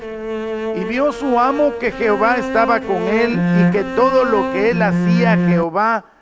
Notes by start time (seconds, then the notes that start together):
0.00 A3
0.93 A#3
1.91 C4
2.82 A3
3.33 F3
3.74 C4
4.71 F3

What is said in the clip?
Y vio su amo que Jehová estaba con él y que todo lo que él hacía, Jehová